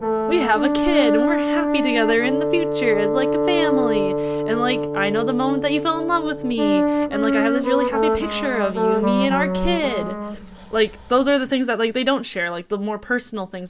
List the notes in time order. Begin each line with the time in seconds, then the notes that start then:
0.00 A3
0.54 D4
2.17 D3
6.56 D4
7.09 C#4
7.62 B3
7.90 A3
8.18 G#3
8.74 A3
9.01 G3
9.28 F#3
9.81 G#3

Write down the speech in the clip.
we have a kid and we're happy together in the future as like a family. And like i know the moment that you fell in love with me. And like i have this really happy picture of you me and our kid. Like those are the things that like they don't share like the more personal things